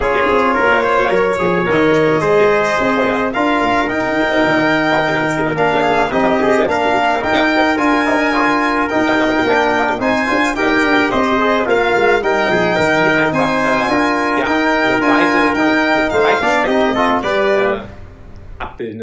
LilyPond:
<<
  \new Staff \with { instrumentName = "violin" } { \time 4/4 \tempo 4 = 108 cis''2. dis''4~ | dis''2 f''4 g''4~ | g''2 f''4 dis''4 | f''4 g''4 gis''2 |
g''2 gis''4 g''4 | dis''4 f''4 g''2 | gis''2 g''4 gis''4 | g''4 f''4 dis''4 d''4 | }
  \new Staff \with { instrumentName = "trumpet" } { \time 4/4 gis'4 ais'8 c''8 cis''2 | c''2 ais'2~ | ais'2~ ais'8 gis'8 g'4 | ais'1~ |
ais'2 c''4 ais'4 | c''4 f'4 ais'8 gis'8 ais'4 | c''4 ais'2.~ | ais'4 c''8 d''8 g'8 a'8 b'4 | }
  \new Staff \with { instrumentName = "trombone" } { \time 4/4 f'2 ais'8 gis'8 ais'4 | gis'2 f'4 dis'4~ | dis'2 d'4 dis'8 gis'8 | d'4 dis'4 f'8 dis'8 f'4 |
dis'4 d'4 dis'8 f'8 g'4~ | g'8 gis'8 ais'4 dis'2~ | dis'4 f'4 dis'4 f'4 | dis'4. d'8 dis'8 f'8 g'4 | }
  \new Staff \with { instrumentName = "tuba" } { \time 4/4 cis'8 c'8 ais4 fis8 f8 dis4 | gis4 c'4 d'4 dis'4 | dis2 ais4 c'4 | ais4 dis'4 d'2 |
dis'4 ais4 c'8 d'8 dis'8 d'8 | c'4 ais8 gis8 g8 f8 dis4 | c'4 d'4 dis'4 d'4 | dis'4 a8 b8 c'4 g4 | }
>>